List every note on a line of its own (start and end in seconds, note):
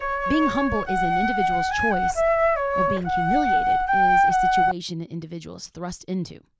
0.00 0.85 C#5
0.85 1.70 F#5
1.70 1.91 G#5
1.91 2.12 F#5
2.15 2.56 E5
2.56 2.98 C#5
3.04 3.87 F#5
3.87 4.30 G5
4.30 4.71 F#5